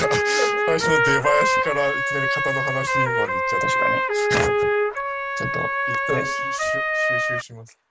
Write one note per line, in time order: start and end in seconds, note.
0.00 0.80 G#4
0.80 1.21 A#4
1.23 1.64 C5
1.64 2.87 C#5
2.87 3.06 C5
3.06 3.26 A#4
3.27 4.09 C5
4.09 4.91 G#4
4.95 6.58 C#5
6.58 7.40 D#5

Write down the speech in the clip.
最初の出囃子からいきなり型の話まで行っちゃって。確かに。ちょっと一旦収集します。